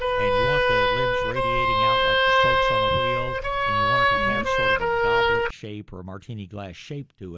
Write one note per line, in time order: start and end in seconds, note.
0.00 1.34 B4
1.34 3.41 C5
3.43 4.44 C#5
4.44 4.79 C5
4.80 5.49 A#4